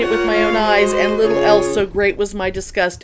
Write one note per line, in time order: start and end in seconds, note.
0.00 0.31 A#3
0.00 0.61 F4
0.00 0.62 C#5
0.00 0.31 F#5
0.31 1.21 G#3
0.31 0.62 F5
0.63 1.22 F#4
0.63 1.20 C5
0.63 1.21 D#5
1.20 1.82 C#3
1.20 1.83 F4
1.20 1.81 G#4
1.20 1.82 C#5